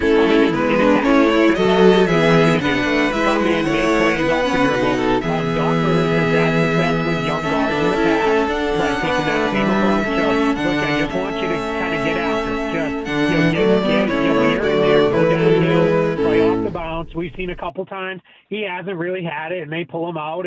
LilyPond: <<
  \new Staff \with { instrumentName = "violin" } { \time 4/4 \tempo 4 = 115 a'4 b'4 cis''4 dis''4 | e''4 fis''4 e''8 fis''4.~ | fis''2 e''2~ | e''1~ |
e''16 fis''2 e''4.~ e''16~ | e''16 fis''4 e''2~ e''8.~ | e''4 fis''4 d''4 cis''4 | d''4 b'8 a'8 b'4 a'4 | }
  \new Staff \with { instrumentName = "violin" } { \time 4/4 e'4. d'8 cis'8 e'8 a'4 | gis'4 b'2 cis''4 | b'4. a'8 gis'2~ | gis'2~ gis'16 a'4.~ a'16~ |
a'4~ a'16 b'2 a'8.~ | a'1~ | a'2. e'4 | fis'4 e'2. | }
  \new Staff \with { instrumentName = "viola" } { \time 4/4 cis'4 b4 e'4 fis'4 | b4 d'4 e'2~ | e'8 cis'8 dis'4 b2~ | b2~ b16 cis'8 d'8 e'8 cis'16~ |
cis'16 d'2. cis'8.~ | cis'16 d'4 cis'2~ cis'8.~ | cis'4 d'4 a8 b8 cis'8 b8 | a4. gis16 fis16 gis4 cis'4 | }
  \new Staff \with { instrumentName = "cello" } { \time 4/4 a4 gis4 a4 fis4 | e4 b8 a8 gis4 a4 | b4 b,4 e2~ | e2~ e16 a8 b8 cis'8 a16~ |
a16 d'8 cis'8 b8 a8 g4 a8.~ | a16 d4 a2~ a8.~ | a4 d8 e8 fis8 g8 a4 | d4 e2 a,4 | }
>>